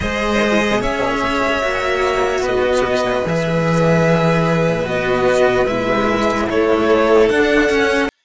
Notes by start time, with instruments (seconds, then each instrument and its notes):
0.00 cello G#3 G#4, violin C5 D#5
0.80 cello C#4, violin C#5 E5
1.61 cello A#3 F#4
2.40 cello B3, violin B4 D#5
3.25 cello E3 G#4, violin E5
4.85 cello B3 F#4, violin D#5
5.66 cello G#3 E4, violin E5
6.48 cello A3, violin A4 C#5
7.29 cello D4, violin F#5
7.68 cello C#4